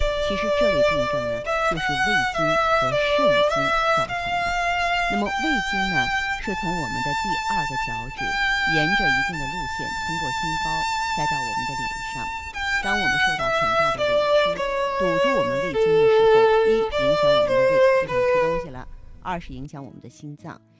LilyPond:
\new Staff \with { instrumentName = "violin" } { \time 4/4 \tempo 4 = 103 d''2~ d''8 e''8 fis''4 | e''4 d''4 e''4 f''4~ | f''4 g''2 a''4~ | a''2 g''2 |
a''1~ | a''4. g''8 fis''4 e''4 | d''4 cis''2 a'4~ | a'4 d''4 c''4 b'4 | }